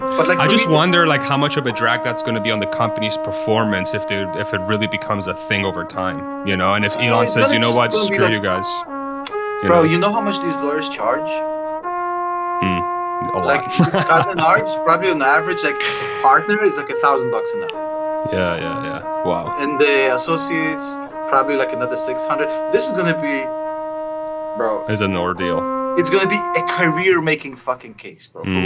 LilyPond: \new Staff \with { instrumentName = "trombone" } { \time 4/4 \tempo 4 = 71 c'4 cis'4 dis'2~ | dis'2. cis'4 | dis'2 f'8 cis'8 gis'4 | cis'4 dis'4 f'2 |
fis'8 f'8 dis'4 gis'2 | ais'4 dis'4 cis'8 dis'8 f'8 dis'8 | cis'4 dis'2.~ | dis'2 c'4 f'4 | }